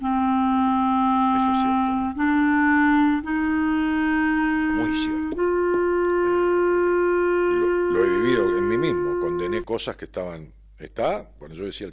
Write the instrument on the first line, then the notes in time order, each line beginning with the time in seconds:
clarinet
0.00 C4
2.15 D4
3.22 D#4
5.34 F4